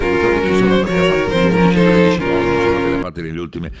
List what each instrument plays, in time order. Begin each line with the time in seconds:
0.00 cello A#3, viola C#4, violin F4 A#4
0.22 cello G#3
0.41 cello F#3, violin F#4
0.68 violin C5
0.85 cello F3, viola F#4, violin A#4 C#5
1.09 cello D#3
1.29 cello F3, viola C4, violin C5
1.52 viola C#4, violin A#4
1.73 viola D#4, violin A4 C5
2.18 cello A#2, viola C#4, violin F4 A#4